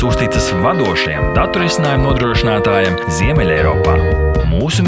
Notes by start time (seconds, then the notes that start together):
0.00 C4 D#4 G4 D#5
1.11 A3 C4 F4
2.22 A#3 D5
3.34 D#3 G4 D#5